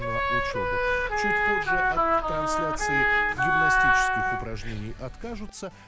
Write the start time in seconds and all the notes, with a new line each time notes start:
0.00 C#5
0.54 B4
1.09 G#4
1.66 F#4
1.95 E4
2.20 D#4
2.79 G#4
3.36 F#4